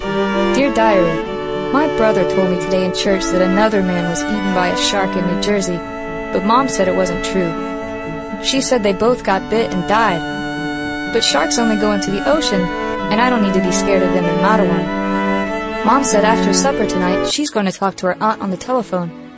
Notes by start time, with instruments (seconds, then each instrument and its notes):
0.00 cello G3, viola G4, violin A#4 D5
0.33 viola F4
0.61 cello A3, viola E4, violin A4 C#5
1.24 cello D3, viola F#4, violin D5
3.08 cello C#4, viola E4, violin E5
3.70 viola D4, cello D4, violin F#5
4.32 cello B3, violin B4
4.95 cello G3, violin E5
5.54 cello A3, viola C#4, violin A4
9.26 cello D3, viola D4, violin F#5
11.15 cello D4
12.07 cello C#4
12.35 cello B3, violin B4
12.68 cello A3
12.98 cello G3, violin E5
13.62 viola C#4, violin A4
14.21 cello F#3, viola D4, violin D5
14.51 violin E5
14.85 cello G3, violin B4
15.47 cello A3, violin A4
15.80 viola B3
16.09 cello F#3, viola C#4
16.68 cello B2, viola D4, violin D5
17.03 violin G#4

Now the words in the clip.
Dear Diary, my brother told me today in church that another man was eaten by a shark in New Jersey, but mom said it wasn't true. She said they both got bit and died. But sharks only go into the ocean, and I don't need to be scared of them in Matawan. Mom said after supper tonight she's going to talk to her aunt on the telephone,